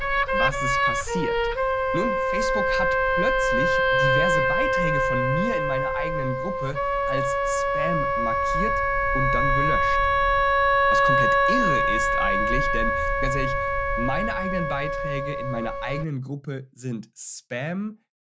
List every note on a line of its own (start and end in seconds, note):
0.00 0.26 C#5
0.27 0.51 C5
0.51 1.03 C#5
1.06 1.55 A#4
1.55 6.72 C5
6.73 16.04 C#5